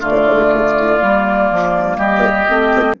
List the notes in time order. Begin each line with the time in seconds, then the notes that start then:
0.00 D3 A3 F4 D5
0.98 G3 A#3
1.51 F3
1.97 G3 G4 D#5
2.48 A3 C4